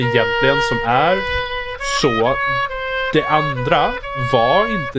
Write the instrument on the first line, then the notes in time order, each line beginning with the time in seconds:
oboe
0.01 A#4
0.89 B4
1.79 C#5
2.00 D#5
2.24 C#5
2.69 C5
3.14 C#5
3.55 B4
4.02 C#5